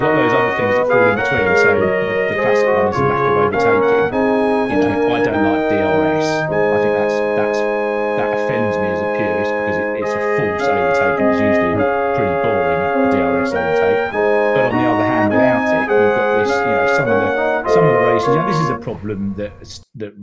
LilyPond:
<<
  \new Staff \with { instrumentName = "trumpet" } { \time 4/4 \tempo 4 = 102 dis''4. f''8 fis''8 f''8 dis''4~ | dis''4 cis''4 f''8 fis''8 gis''4~ | gis''4 g''2 gis''4~ | gis''1~ |
gis''4 dis''4 f''4 dis''4 | f''2. g''4 | gis''4 ais''4 gis''4 fis''4 | f''4 fis''4 dis''4 cis''4 | }
  \new Staff \with { instrumentName = "horn" } { \time 4/4 ais'4 b'4 cis''2 | c''4 gis'4 ais'4 gis'4 | ais'2. c''4~ | c''1~ |
c''2 cis''4 dis''4 | cis''1 | c''4 dis''2 c''4 | cis''2 c''4 ais'4 | }
  \new Staff \with { instrumentName = "trombone" } { \time 4/4 fis'4. gis'8 ais'2 | gis'8 fis'8 f'4 cis'4 dis'4 | ais4 dis'2.~ | dis'1~ |
dis'4 gis'2.~ | gis'2. ais'4 | dis'4 fis'4 dis'4 gis'4~ | gis'4 cis'8 dis'8 f'2 | }
  \new Staff \with { instrumentName = "tuba" } { \time 4/4 dis'8 cis'8 b4 ais8 gis8 fis4 | gis4 cis4 ais4 c'4 | d'4 dis'4 dis4 gis4~ | gis1~ |
gis2 cis'4 c'4 | cis'2 c'4 ais4 | gis4 dis'4 c'4 gis4 | cis'4 ais4 a4 ais4 | }
>>